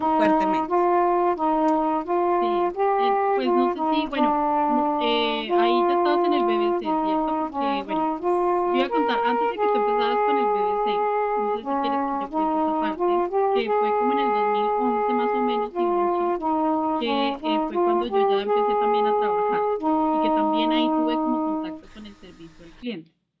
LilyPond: \new Staff \with { instrumentName = "saxophone" } { \time 4/4 \tempo 4 = 88 dis'4 f'4 dis'4 f'4 | g'4 f'8 dis'8 d'2 | f'2 dis'4 cis'8 dis'8 | f'4 ais'4 gis'2~ |
gis'4 cis'4 dis'4 f'8 g'8 | gis'2. f'4 | dis'4 cis'8 dis'8 f'8 g'8 gis'4~ | gis'4 dis'2. | }